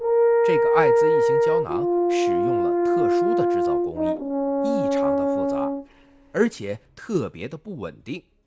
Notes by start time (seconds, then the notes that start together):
0.00 A#4
1.69 F4
3.95 D#4
4.19 C#4